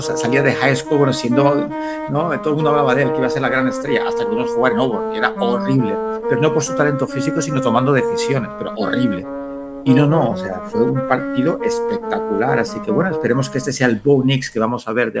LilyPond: \new Staff \with { instrumentName = "bassoon" } { \time 4/4 \tempo 4 = 140 dis2 dis'4 d'4 | dis'4 gis4 ais4 dis4 | c'4 ais2~ ais8 a8~ | a8 g4 a4 ais4 c'8~ |
c'8 cis'4 c'4 ais4 gis8~ | gis8 cis'4 cis4. dis8 f8 | fis8 gis8 ais8 c'8 cis'4 ais4 | a4 ais8 gis8 g8 dis8 gis4 | }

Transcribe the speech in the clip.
Salía de high school, bueno, siendo, ¿no? Todo el mundo hablaba de él, que iba a ser la gran estrella, hasta que vimos jugar en Auburn, y era horrible, pero no por su talento físico, sino tomando decisiones, pero horrible. Y no, no, o sea, fue un partido espectacular. Así que bueno, esperemos que este sea el Bo Nix que vamos a ver de